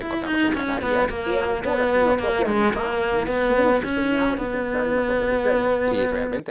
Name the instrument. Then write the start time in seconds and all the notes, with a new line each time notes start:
cello
0.00 E4
0.26 D#4
0.54 C#4
0.81 B3
1.09 A#3
1.64 B3
2.18 A#3
2.45 G#3
2.73 A#3
3.27 B3
3.83 C#4
4.37 B3